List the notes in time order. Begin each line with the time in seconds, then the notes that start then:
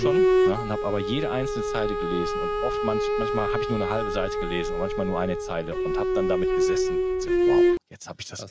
0.00 F#4
0.54 G#4
5.71 F#4
7.26 F4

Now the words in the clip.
schon, ja, und habe aber jede einzelne Zeile gelesen und oft manch, manchmal habe ich nur eine halbe Seite gelesen und manchmal nur eine Zeile und habe dann damit gesessen, dachte, wow, jetzt habe ich das Krass.